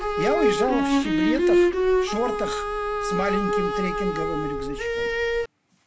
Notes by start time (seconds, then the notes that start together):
0.00 G#4
0.68 C#4
1.04 D#4
1.38 F4
1.73 F#4
2.07 G#4
4.79 A#4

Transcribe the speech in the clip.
Я уезжал в щеблетах, в шортах с маленьким трекинговым рюкзачком.